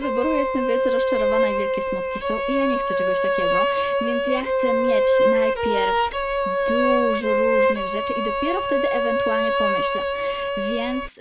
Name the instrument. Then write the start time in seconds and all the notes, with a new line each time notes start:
violin
0.00 C5
2.21 C#5
4.44 C5
5.55 A#4
6.12 C#5
7.22 C5
7.75 C#5